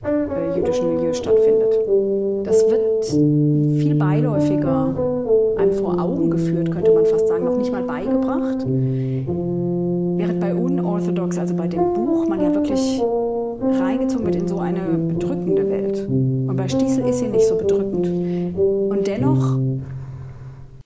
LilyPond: \new Staff \with { instrumentName = "tuba" } { \time 4/4 \tempo 4 = 97 d'8 cis'8 b4 a4 g4 | a4 d2 d'8 c'8 | b8 a8 g8 f8 e4 a4 | b4 c'4 c4 f4~ |
f2. f'8 e'8 | d'8 c'8 ais4 c'4 f4 | e8 f8 g4 c4 c'8 b8 | a8 g8 f4 g4 c4 | }